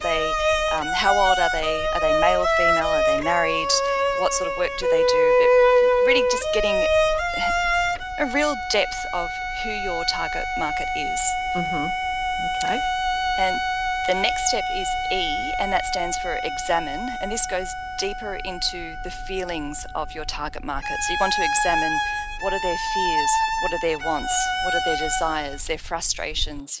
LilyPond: \new Staff \with { instrumentName = "violin" } { \time 4/4 \tempo 4 = 75 dis''4 fis''4 dis''4 e''8 dis''8 | cis''2 b'2 | dis''4 f''4 fis''2~ | fis''1~ |
fis''1~ | fis''1~ | fis''2 gis''2 | a''2 fis''2 | }